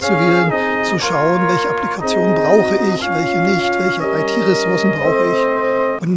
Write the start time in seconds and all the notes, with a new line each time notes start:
0.00 C#4 G#4 F5
0.48 C4 D#4 D#5
0.99 A#3 F4 A#4 C#5
1.99 C4 D#4 G#4 D#5
2.49 F#4
3.00 C#4 F4 F5
4.00 G3 A#4 D#5
4.97 A3 C4 C5